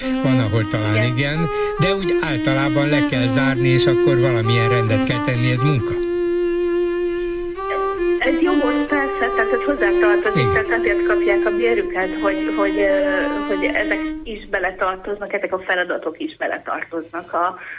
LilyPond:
\new Staff \with { instrumentName = "viola" } { \time 4/4 \tempo 4 = 135 c'4 dis'2 gis'4 | g'8 f'8 dis'4. d'8 c'4 | f'2 g'4 c'8 d'8 | dis'8 g'8 f'2.~ |
f'4 g'4 f'8 e'8 d'4 | g'2 f'4 g'4 | f'2. dis'4~ | dis'4 d'2 dis'4 | }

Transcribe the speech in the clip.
van, ahol talán igen, igen de úgy általában le kell zárni, és akkor valamilyen rendet kell tenni, ez munka. Ez jogos, persze, tehát ez hozzátartozik, Igen. tehát azért kapják a bérüket, hogy, hogy, hogy ezek is beletartoznak, ezek a feladatok is beletartoznak a,